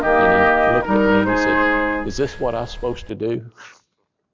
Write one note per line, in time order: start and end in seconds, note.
0.00 0.85 D#3
0.00 0.84 A#3
0.00 0.84 G4
0.00 0.81 D#5
0.81 1.25 G3
0.81 2.07 D#4
0.81 1.22 A#4
0.81 1.26 A#4
1.24 2.07 G#3
1.24 2.10 G#4
1.24 2.07 C5